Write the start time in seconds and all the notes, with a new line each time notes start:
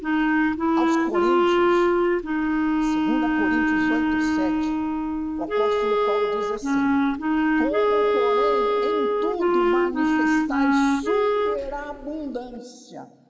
0.00 D#4
0.56 E4
1.11 F4
2.23 D#4
5.47 G#4
6.62 C#4
7.18 D#4
7.70 G#4
9.38 F4
9.92 D#4
10.47 C#4
11.02 G#4